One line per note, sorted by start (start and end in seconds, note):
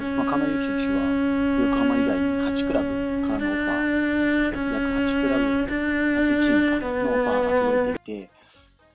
0.00 3.40 C#4
3.40 4.53 D4
4.54 5.67 C#4
5.69 6.81 D4
6.81 7.94 B3